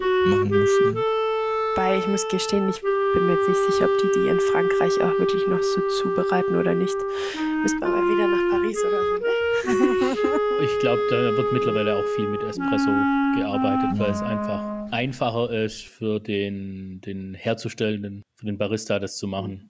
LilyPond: \new Staff \with { instrumentName = "clarinet" } { \time 4/4 \tempo 4 = 129 fis'4 g'4 a'2~ | a'2 g'2~ | g'1~ | g'2.~ g'8. dis'16~ |
dis'8. f'2 gis'4 ais'16~ | ais'8. fis'4 gis'2~ gis'16~ | gis'2. cis'4~ | cis'4 c'4 gis2 | }